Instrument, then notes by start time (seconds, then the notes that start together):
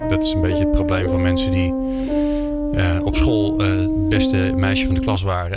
tuba
0.00 D#4
0.49 D4
1.03 C4
2.07 D4
3.11 D#4
4.13 C4